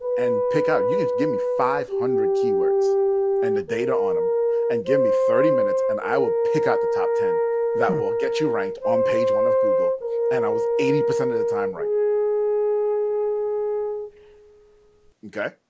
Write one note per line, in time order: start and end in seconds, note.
0.00 1.88 B4
1.88 3.64 G4
3.68 4.85 A#4
4.85 6.01 C5
6.01 8.80 A#4
8.80 9.98 C5
10.01 11.76 A#4
11.76 14.11 G#4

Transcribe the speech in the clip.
and pick out, you can give me 500 keywords and the data on them and give me 30 minutes, and I will pick out the top 10 that hmm. will get you ranked on page one of Google and I was 80% of the time right. Okay.